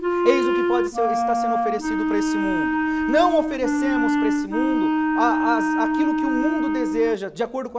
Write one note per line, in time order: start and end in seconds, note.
0.00 0.90 F4
0.90 1.79 A#3
1.79 3.58 D#4
3.59 4.48 D4
4.48 7.15 D#4